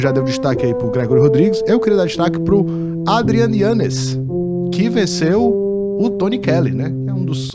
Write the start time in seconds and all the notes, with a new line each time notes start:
0.02 C4
0.56 B3
1.08 A3
2.14 E3
3.23 C3
4.28 F3
5.37 G3
6.43 C3